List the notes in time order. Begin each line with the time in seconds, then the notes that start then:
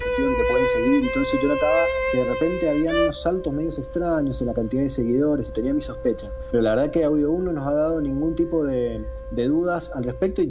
0.00 B4
1.01 C5
2.88 D5
3.14 C5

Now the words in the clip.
sentido que te pueden seguir y todo eso. Yo notaba que de repente habían unos saltos medios extraños en la cantidad de seguidores y tenía mis sospechas. Pero la verdad que Audio 1 no nos ha dado ningún tipo de, de dudas al respecto y